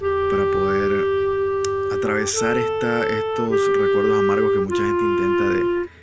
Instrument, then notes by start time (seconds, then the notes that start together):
clarinet
0.00 G4
2.33 A4
3.49 G4
4.67 F4